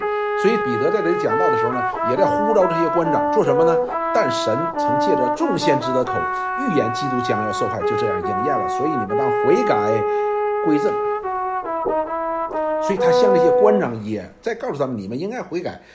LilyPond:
\new Staff \with { instrumentName = "trombone" } { \time 4/4 \tempo 4 = 139 gis'2. a'4 | fis'8 e'8 d'4 e'4 d'4 | b4 e'2 d'4~ | d'8 cis'8 d'8 e'8 fis'2~ |
fis'2 gis'4 fis'4~ | fis'4 gis'2.~ | gis'2 fis'4 e'8 dis'8 | e'4 dis'4 b2 | }